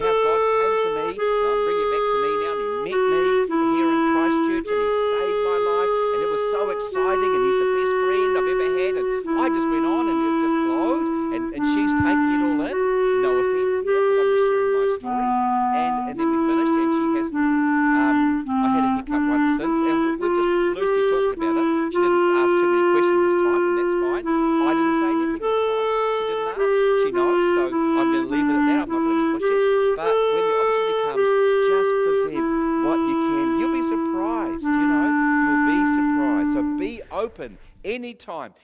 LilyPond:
\new Staff \with { instrumentName = "clarinet" } { \time 4/4 \tempo 4 = 52 a'4 gis'4. fis'8 e'4 | gis'2 fis'2 | e'2 d'4 fis'4 | g'4 b4 e'4 d'4 |
c'8 d'8 e'8 f'8 g'8 e'8 f'4~ | f'4 e'4 a'4 g'8 f'8 | e'8 d'8 e'8 g'8 a'4 g'4 | e'2 d'2 | }